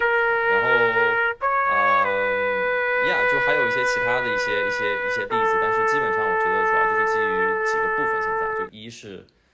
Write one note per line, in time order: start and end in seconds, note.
0.00 1.36 A#4
1.41 2.04 C#5
2.04 5.28 B4
5.30 8.69 A4